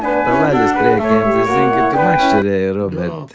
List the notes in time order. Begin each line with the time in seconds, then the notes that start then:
0.00 B3 D4 B4 G#5
0.25 C#4 E4
0.49 D4 F#4 A4 F#5
0.75 G#4 B4
0.97 A3 A4 C#5 E5
1.24 G4
1.44 A#3 F#4 F#5
1.70 E4
1.92 B3 D4 B4 G5
2.17 C#4 E4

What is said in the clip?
Pa vaļas priekiem es zinu, ka tu makšķerēji, Jā, Robert.